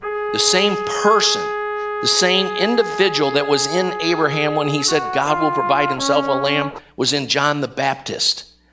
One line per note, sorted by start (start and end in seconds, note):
0.02 4.87 G#4
4.87 5.25 F#4
5.26 5.97 F4
5.97 6.72 C#4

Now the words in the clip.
the same person, the same individual that was in Abraham when he said, God will provide himself a lamb, was in John the Baptist,